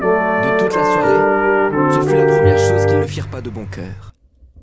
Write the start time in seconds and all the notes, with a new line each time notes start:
0.00 F#3 A3 A4 D5
0.69 D4 C5
1.02 G3 A#4
1.42 G4
1.70 D3 C4 F#4 A4
2.06 A#3 G4
2.40 G2 D4